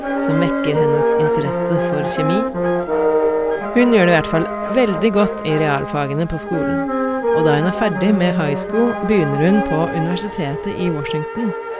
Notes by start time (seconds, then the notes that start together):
0.00 C#4
0.73 A#3
1.43 F3
2.14 C4
2.53 F3
2.86 D#3
3.59 G#3
6.51 C#4
6.86 C4
7.21 A#3
7.56 G#3
7.93 F#3
8.67 G#3
9.39 C#3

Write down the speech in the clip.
som vekker hennes interesse for kjemi. Hun gjør det i hvert fall veldig godt i realfagene på skolen. Og da hun er ferdig med high school, begynner hun på universitetet i Washington,